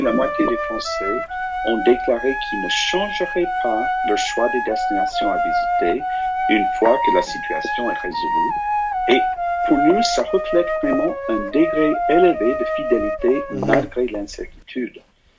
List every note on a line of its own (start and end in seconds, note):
0.00 0.83 D5
0.83 1.26 E5
1.27 2.12 F#5
2.13 3.41 G#5
3.41 4.25 F#5
4.25 4.68 G#5
4.68 5.11 F#5
5.11 5.96 F5
5.96 6.81 F#5
6.81 7.24 A#5
7.26 8.11 G#5
8.12 8.50 A#5
8.50 8.92 G#5
8.92 9.35 F#5
9.35 10.21 F5
10.23 11.08 D#5
11.08 11.50 C#5
11.51 11.93 D#5
11.93 12.33 F5
12.33 13.18 D#5
13.18 13.61 C#5